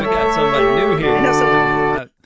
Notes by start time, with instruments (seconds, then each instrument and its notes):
0.00 cello A3, saxophone A4, flute C#5, oboe E5
0.53 saxophone G4
0.98 cello D3, saxophone F#4, flute A4, oboe D5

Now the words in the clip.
We got somebody new here. I know, so- I mean, I,